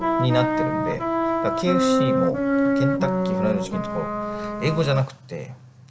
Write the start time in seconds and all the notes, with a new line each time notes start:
0.00 E4
0.28 D#4
0.99 E4
1.65 C4
2.32 C#4
2.98 F#3
3.71 G#3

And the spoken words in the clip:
になってるんで だから KFC も ケンタッキーフライドチキンとこ英語じゃなくて